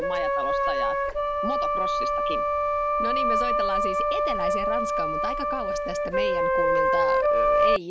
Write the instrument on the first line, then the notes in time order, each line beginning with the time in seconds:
flute
0.00 C#5
1.14 D5
6.12 C5
7.22 D5